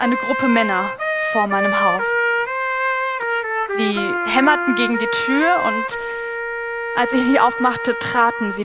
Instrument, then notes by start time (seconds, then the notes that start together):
trumpet
0.01 C5
0.98 D#5
1.49 D5
1.99 A#4
2.46 C5
3.19 A#4
3.43 A4
3.69 G4
3.95 F4
4.93 A#4
5.40 C5
5.91 A#4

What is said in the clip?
eine Gruppe Männer vor meinem Haus. Sie hämmerten gegen die Tür und als ich sie aufmachte, traten sie